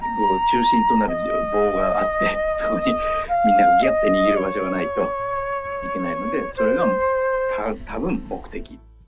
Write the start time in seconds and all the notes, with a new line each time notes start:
0.00 A#5
1.07 D#5
3.27 F5
3.82 D#5
4.35 C#5
6.56 C5